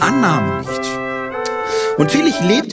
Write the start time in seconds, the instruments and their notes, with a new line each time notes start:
0.00 tuba C3, trombone E4, horn G4, trumpet C5
0.64 tuba C4, trombone G4, horn C5, trumpet E5
1.30 tuba B3, trombone A4, trumpet F#5
1.67 tuba A3
1.95 tuba B3, trombone G4, horn D5, trumpet G5
2.30 tuba C#4, trombone E4, horn E5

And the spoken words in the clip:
Annahme nicht. Und Tillich lebt